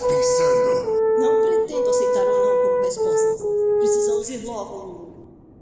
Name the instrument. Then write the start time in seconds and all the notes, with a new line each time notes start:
horn
0.00 B4
0.83 A4
1.72 B4
2.96 A4
3.40 G#4